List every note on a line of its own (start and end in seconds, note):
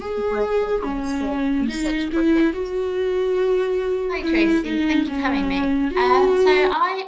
0.00 0.82 G#4
0.82 1.67 C#4
1.68 2.10 D#4
2.12 2.53 E4
2.53 4.22 F#4
4.23 4.64 E4
4.64 5.06 D#4
5.07 5.90 C#4
5.90 6.73 F#4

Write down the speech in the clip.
to be working on the SPADE research project? Hi Tracy, thank you for having me. Uh, so I